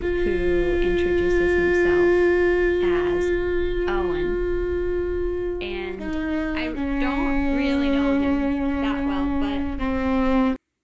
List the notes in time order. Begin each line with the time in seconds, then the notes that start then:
0.01 F4
5.99 D#4
6.74 C#4
9.78 C4